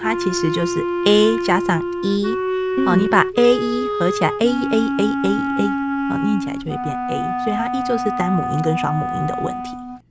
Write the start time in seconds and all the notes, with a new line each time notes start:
0.00 F4
2.20 F#4
3.32 G#4
4.42 C#4
6.66 B3